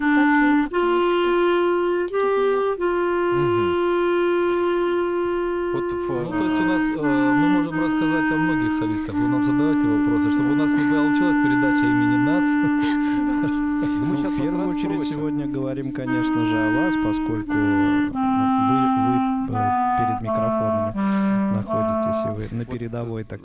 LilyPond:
\new Staff \with { instrumentName = "clarinet" } { \time 4/4 \tempo 4 = 86 d'4 f'2 g'4 | f'1~ | f'4 dis'4 d'4 dis'4~ | dis'4 d'2.~ |
d'1~ | d'2. dis'4~ | dis'4 d'4 c'2 | b4 a4 g4 a4 | }